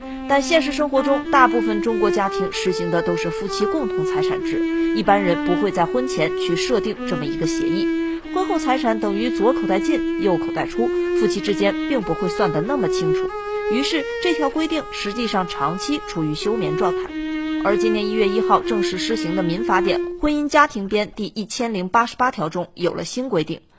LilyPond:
\new Staff \with { instrumentName = "viola" } { \time 4/4 \tempo 4 = 95 c'4. d'8 e'4 f'8 g'8 | a'4. g'8 fis'4 e'4 | d'4 fis'2 b8 e'8~ | e'4 dis'4 e'2~ |
e'4 f'4 dis'4 gis'4 | fis'4 gis'4 ais'4 gis'4~ | gis'2 fis'4 dis'4 | f'8 fis'4 f'8 dis'4 f'4 | }